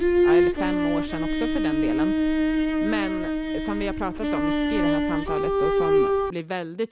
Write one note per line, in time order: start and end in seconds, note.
0.00 0.53 F4
0.56 1.08 D4
1.08 4.20 D#4
4.20 5.25 D4
5.25 6.30 G4